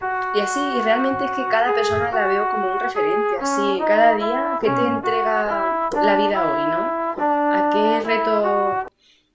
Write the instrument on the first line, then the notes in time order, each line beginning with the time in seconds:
trombone
0.01 F#4
1.66 G#4
2.12 F#4
2.95 G#4
3.40 C#4
3.79 D#4
4.19 E4
4.64 C#4
5.03 F#4
5.49 E4
5.94 D4
6.33 E4
7.19 D4
8.03 E4
8.43 F#4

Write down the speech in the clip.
Y así, y realmente es que cada persona la veo como un referente, así, cada día, ¿qué te entrega la vida hoy, no? ¿A qué reto